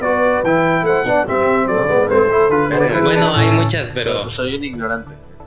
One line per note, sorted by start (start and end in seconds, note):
0.00 0.41 B3
0.00 0.44 F#4
0.00 0.85 B4
0.00 0.42 D5
0.43 0.82 E3
0.43 1.06 E4
0.43 0.85 G5
0.82 1.02 A3
0.82 1.06 C5
0.82 1.26 F#5
1.05 1.25 B3
1.05 1.26 D4
1.05 1.26 D5
1.26 1.87 C4
1.26 1.66 C4
1.26 1.67 G4
1.26 1.67 E5
1.66 1.87 F#3
1.66 1.88 A4
1.66 2.09 D5
1.87 2.08 G#3
1.87 2.08 B3
1.87 2.30 B4
2.08 2.49 A3
2.08 2.28 C4
2.08 2.50 C5
2.31 2.50 E4
2.31 2.69 A4
2.49 2.90 D3
2.49 2.71 F4
2.49 2.71 B4
2.69 2.91 B3
2.69 2.80 G#4
2.69 2.79 C5
2.79 2.92 F#4
2.79 2.89 D5
2.91 3.33 E3
2.91 3.13 E4
2.91 3.32 G#4
2.91 3.33 B4
3.13 3.32 D4
3.32 3.76 A2
3.32 3.73 C#4
3.32 3.73 E4
3.32 3.74 A4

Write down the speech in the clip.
Híjole, no, eh, verga. es Bueno, hay muchas, pero. soy, soy un ignorante.